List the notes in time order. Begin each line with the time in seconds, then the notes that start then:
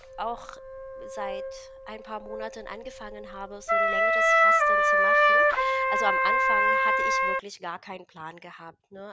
0.00 C5
3.67 E5
4.59 D5
5.56 C5